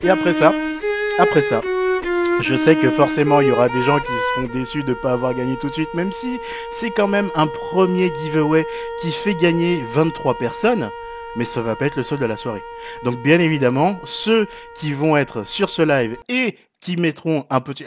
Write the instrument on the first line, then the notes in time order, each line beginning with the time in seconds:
violin
0.03 D#4
0.80 G#4
1.62 F#4
2.03 F4
2.44 D#4
3.24 G#4
3.67 A#4
4.04 B4
4.47 A#4